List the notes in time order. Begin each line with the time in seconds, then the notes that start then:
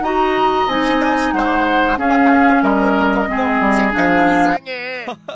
0.00 D#4 F#4 D#5 A#5
0.66 C4 D#4 G#5
1.32 G#3 C5 F#5
1.96 C#4 G#4 F5
2.62 G3 A#4 D#5
3.27 G#3 C4 G#4
3.60 G3
3.91 F3 D4 F5